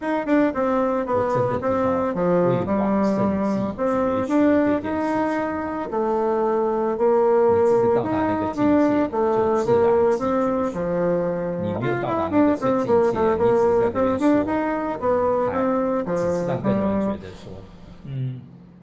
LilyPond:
\new Staff \with { instrumentName = "bassoon" } { \time 4/4 \tempo 4 = 112 dis'8 d'8 c'4 b4 c'4 | f4 g2 c'4 | d'4 dis'2 a4~ | a4 ais2 dis'4 |
d'4 a4 ais4 c'4 | f2 f'8 e'8 d'8 c'8 | ais8 a8 ais4 c'8 d'8 dis'4 | b4 c'4 f4 g4 | }